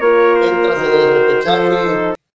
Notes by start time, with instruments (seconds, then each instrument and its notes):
0.00 bassoon A#3, horn F4, clarinet A#4, trumpet C#5
0.35 trumpet C5
0.73 bassoon D#3, horn F#4
1.44 bassoon F3, horn F4, clarinet A4
1.83 horn D#4